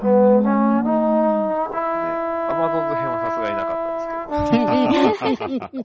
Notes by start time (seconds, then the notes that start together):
0.00 B3
0.43 C#4
0.84 D#4
1.72 E4
4.29 D4